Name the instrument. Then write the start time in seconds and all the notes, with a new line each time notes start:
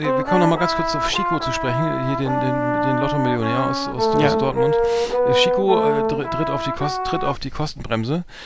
trombone
0.02 C4
0.25 D4
0.56 E4
1.13 F4
1.40 E4
2.26 D4
3.39 C#4
3.95 A3
4.52 A#3
5.10 B3
5.65 A3
6.23 E4
6.79 F#4